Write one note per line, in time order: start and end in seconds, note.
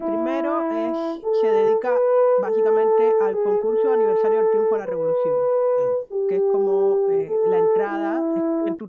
0.00 1.21 E4
1.23 1.83 A4
1.83 2.44 B4
2.44 3.33 A4
3.33 3.61 G#4
3.61 4.83 A4
4.85 6.06 B4
6.10 7.27 G4
7.27 7.86 A4
7.86 8.77 E4